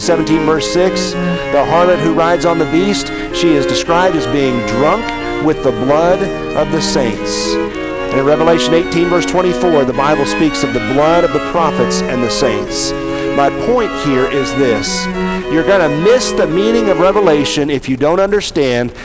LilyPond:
<<
  \new Staff \with { instrumentName = "violin" } { \time 4/4 \tempo 4 = 109 gis'8 ais'8 c''4 cis''4 dis''4 | f''2 c''4 dis''4 | f''2 dis''2~ | dis''4 b'4 cis''4 dis''4 |
fis''4 dis''4 gis''4 fis''4 | e''4 dis''2 cis''4~ | cis''4 e''4 fis''4. e''8 | dis''2 cis''4 b'4 | }
  \new Staff \with { instrumentName = "violin" } { \time 4/4 dis'4 gis'2.~ | gis'2. g'4 | c''4 ais'8 f'8 g'2 | ais'4 gis'4 fis'2~ |
fis'2 b'4 cis''8 dis''8~ | dis''8 cis''4. c''4 gis'4~ | gis'4 cis''2 b'8 ais'8 | b'2 gis'2 | }
  \new Staff \with { instrumentName = "viola" } { \time 4/4 c'8 cis'8 dis'4 cis'4. c'8 | cis'4. dis'8 f'4 dis'4~ | dis'4 d'4 ais2 | dis'4. e'8 dis'8 cis'8 b4 |
cis'4 b4 dis'4 cis'8 dis'8 | e'8 gis'8 a'4 gis'8 fis'8 e'4~ | e'4 gis'4 cis'4 fis'4~ | fis'4 gis'8 fis'8 e'4 dis'4 | }
  \new Staff \with { instrumentName = "cello" } { \time 4/4 gis4. fis8 f8 cis8 gis4 | cis2 cis'4 c'8 ais8 | gis4 ais4 dis2 | g4 gis4 ais4 b4 |
ais4 b4 gis4 ais8 c'8 | cis'4 fis4 gis4 cis4~ | cis4 cis'8 b8 ais8 gis8 fis4 | b4 gis4 cis'4 gis4 | }
>>